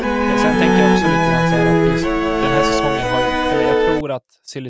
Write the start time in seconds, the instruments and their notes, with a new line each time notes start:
0.00 cello G#3, viola B3, violin B4 G#5
0.51 cello F#3, violin A4
1.01 cello E3, viola E4, violin B4
1.54 violin G#4
2.02 cello A3, violin C#5 F#5
3.02 cello B3, viola D#4, violin B4
3.51 violin A4